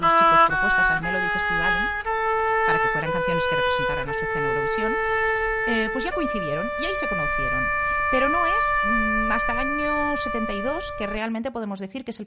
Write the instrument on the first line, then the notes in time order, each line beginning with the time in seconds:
oboe
0.01 E4
0.49 F#4
1.02 G#4
2.04 A4
3.04 B4
4.06 A4
6.10 D5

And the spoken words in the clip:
los chicos propuestas al Melody Festivalen, para que fueran canciones que representaran a Suecia en Eurovisión, eh, pues ya coincidieron y ahí se conocieron. Pero no es mm, hasta el año 72 que realmente podemos decir que es el